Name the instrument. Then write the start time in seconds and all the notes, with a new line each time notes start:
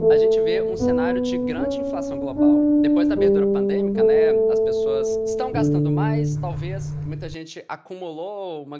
tuba
0.00 A3
0.79 B3
1.57 C#4
2.36 D4
3.15 G3
3.95 A3
5.53 D3